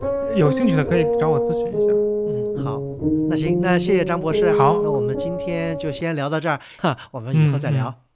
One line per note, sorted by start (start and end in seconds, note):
0.01 0.43 C#4
0.43 0.86 C4
0.87 1.71 A#3
1.71 2.56 G#3
2.56 2.98 C#3
3.01 3.44 D#3
3.44 3.85 F3
3.85 4.28 F#3
4.30 5.14 G#3
5.14 6.00 C#4